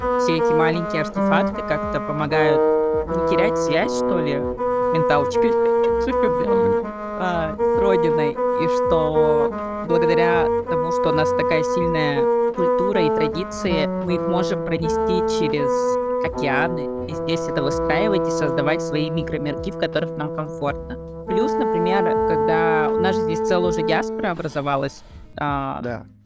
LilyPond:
\new Staff \with { instrumentName = "bassoon" } { \time 4/4 \tempo 4 = 79 b8 ais8 gis8 g8 gis4 dis4 | e4 b,4 b4 ais4 | b8 ais8 gis4 ais4 b4 | ais8 gis8 ais4 b2 |
ais8 b8 a8 gis8 fis8 e4 a8~ | a8 b4 b,4 e4.~ | e1 | a1 | }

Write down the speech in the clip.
все эти маленькие артефакты как-то помогают не терять связь, что ли, с менталочкой, а, с родиной, и что благодаря тому, что у нас такая сильная культура и традиции, мы их можем пронести через океаны, и здесь это выстраивать и создавать свои микромирки, в которых нам комфортно. Плюс, например, когда у нас же здесь целая уже диаспора образовалась, а, Да.